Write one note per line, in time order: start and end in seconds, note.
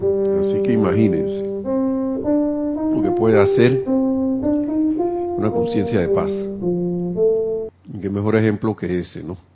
0.00 1.64 G3
1.64 2.19 C4
2.23 2.75 D4
2.75 3.03 D#4
3.03 3.30 F4
3.30 3.85 G4
3.85 4.40 C4
4.42 4.67 D4
4.67 4.95 D#4
4.98 5.51 F4
5.51 6.05 A#3
6.05 6.60 G3
6.61 7.15 F3
7.15 7.69 A3